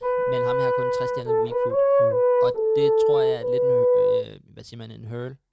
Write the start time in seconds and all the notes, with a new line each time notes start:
0.01 B4
1.26 A4
1.50 B4
1.70 C#5
2.11 B4
2.54 A4
3.41 B4